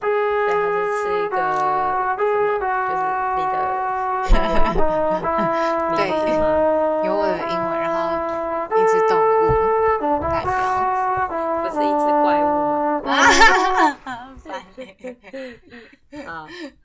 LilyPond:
\new Staff \with { instrumentName = "trombone" } { \time 4/4 \tempo 4 = 138 gis'2. fis'4~ | fis'4 gis'4 fis'2~ | fis'2 e'4 dis'4 | e'2 dis'2~ |
dis'4 e'2. | a'2. d'8 e'8 | fis'2 e'4 d'4~ | d'2 cis'4 fis'4 | }